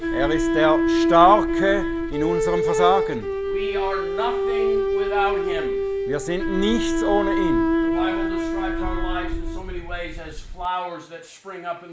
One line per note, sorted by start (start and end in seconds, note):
0.00 2.12 E4
2.12 3.19 A4
3.21 6.37 G4
6.37 9.58 E4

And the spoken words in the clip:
Er ist der Starke in unserem Versagen. We are nothing without him. Wir sind nichts ohne ihn. The Bible describes our lives in so many ways as flowers that spring up in